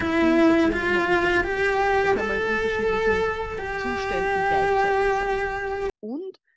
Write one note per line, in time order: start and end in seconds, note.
0.00 0.71 E4
0.72 1.44 F4
1.44 2.15 G4
2.16 3.58 A4
3.58 5.90 G4